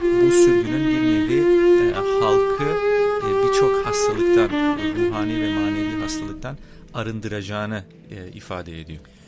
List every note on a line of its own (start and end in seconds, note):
0.00 0.64 F4
0.65 1.28 D#4
1.28 1.92 F4
1.94 2.57 G4
2.57 3.20 G#4
3.20 3.83 G4
3.83 4.15 G#4
4.17 4.49 F4
4.50 4.77 D4
4.77 4.93 D#4
4.96 5.12 F4
5.12 6.39 D#4